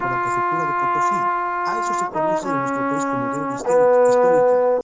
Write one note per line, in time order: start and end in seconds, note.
0.00 2.11 F4
2.13 2.42 D#4
2.42 3.64 C#4
3.65 4.81 B3